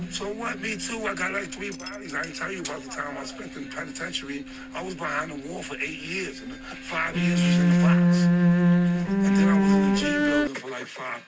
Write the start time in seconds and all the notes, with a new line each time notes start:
0.00 C4
7.14 F3
9.06 G3
10.00 D4